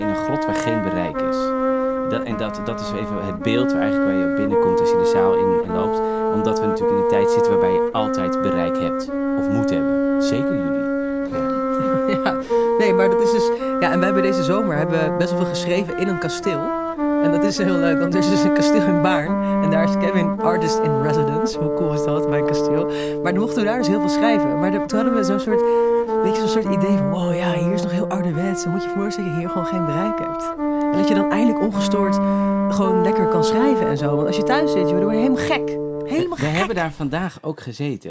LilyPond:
\new Staff \with { instrumentName = "bassoon" } { \time 4/4 \tempo 4 = 53 dis'4 c'4 gis4 cis'4 | ais4 a4 ais4 c'4 | cis'2 c'4 ais4 | c'4 f4 f'8 e'8 d'8 cis'8 |
d'4 g4 a4 d4~ | d4 d'4 c'8 ais8 a8 g8 | f4 f'4 e'4 d'4 | g4 a4 d2 | }